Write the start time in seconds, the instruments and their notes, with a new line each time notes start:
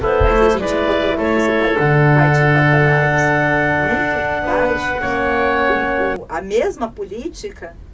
0.00 double bass B3, oboe E4, horn A4, clarinet C5
0.29 double bass A3
0.58 double bass G#3, horn E4, oboe B4, clarinet D5
1.17 double bass A3, oboe A4, clarinet C#5
1.78 double bass D3, horn D4, clarinet F#5
3.85 double bass D4
4.42 double bass B3, oboe B4
5.00 double bass A#3, horn C#4, oboe C#5